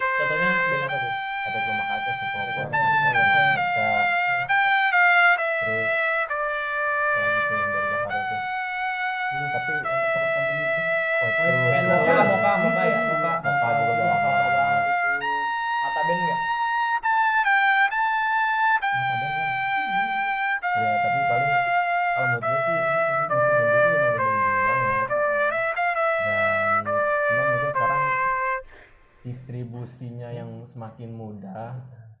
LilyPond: \new Staff \with { instrumentName = "trumpet" } { \time 4/4 \tempo 4 = 67 c''4 g''2 a''8 g''8 | f''4 g''8 f''8 e''4 d''4~ | d''4 fis''2 e''4~ | e''2. f''4~ |
f''4 ais''2 a''8 g''8 | a''4 g''2 f''4~ | f''4 e''4 d''4 c''4 | d''8 e''16 f''16 e''4 d''4 c''4 | }